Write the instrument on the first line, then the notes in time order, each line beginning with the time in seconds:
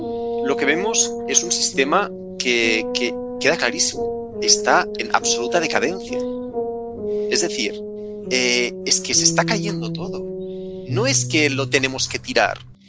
tuba
0.00 A#3
1.72 F#3
2.62 B3
3.94 A#3
4.32 G#3
5.21 A#3
6.08 B3
6.52 A#3
6.97 G#3
8.23 F#3
9.12 E3
10.02 F#3
10.88 B2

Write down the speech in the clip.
lo que vemos es un sistema que, queda clarísimo, está en absoluta decadencia. Es decir, eh, es que se está cayendo todo. No es que lo tenemos que tirar,